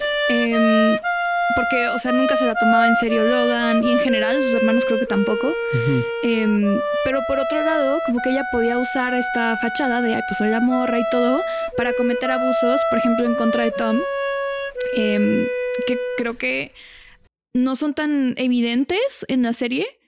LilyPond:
\new Staff \with { instrumentName = "clarinet" } { \time 4/4 \tempo 4 = 118 d''4 dis''4 f''2 | dis''4 f''4 d''4 dis''8 d''8 | c''2 ais'2~ | ais'4 d''4 e''2 |
fis''1~ | fis''4 e''2 b'4 | e''2 d''4 cis''4~ | cis''4 b'2. | }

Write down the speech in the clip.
Em, porque, o sea, nunca se la tomaba en serio Logan y en general sus hermanos creo que tampoco. Em, pero por otro lado, como que ella podía usar esta fachada de, ay, pues soy la morra y todo para cometer abusos, por ejemplo, en contra de Tom, em, que creo que no son tan evidentes en la serie.